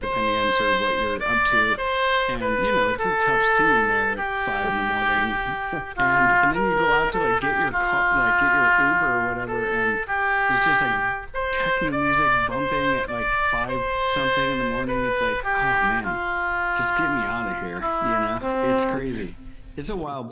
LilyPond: \new Staff \with { instrumentName = "oboe" } { \time 4/4 \tempo 4 = 101 c''2 d''4 c''4 | b'4 a'2 g'4~ | g'2 f'4 ais'4 | a'8 g'8 f'2. |
a'4 g'2 c''4 | d''4 c''4 d''4 c''4~ | c''4 b'4 g'4 f'4~ | f'2 e'4 c'4 | }